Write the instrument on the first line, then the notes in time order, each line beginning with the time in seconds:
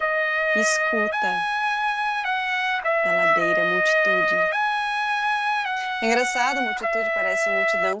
trumpet
0.00 D#5
1.12 G#5
2.24 F#5
2.84 E5
3.40 D#5
4.51 G#5
5.64 F#5
6.82 E5